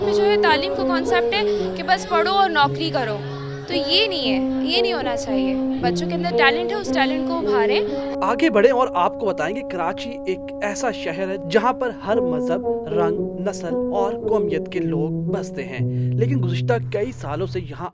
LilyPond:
\new Staff \with { instrumentName = "tuba" } { \time 4/4 \tempo 4 = 114 gis4 cis'8 c'8 ais8 gis8 fis4 | gis4 cis2 cis'4 | c'4 ais8 cis'8 c'4 f4 | ais4 c'4 gis4 cis'4~ |
cis'1~ | cis'2. b4 | ais8 gis8 fis4 b8 ais8 gis8 fis8 | e4 fis4 b,2 | }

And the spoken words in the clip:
میں جو ہے تعلیم کا کانسیپٹ ہے کہ بس پڑھو اور نوکری کرو۔ تو یہ نہیں ہے، یہ نہیں ہونا چاہیے۔ بچوں کے اندر ٹیلنٹ ہے، اس ٹیلنٹ کو ابھاریں۔ آگے بڑھیں اور آپ کو بتائیں گے کراچی ایک ایسا شہر ہے جہاں پر ہر مذہب رنگ، نسل اور قومیت کے لوگ بستے ہیں۔ لیکن گزشتہ کئی سالوں سے یہاں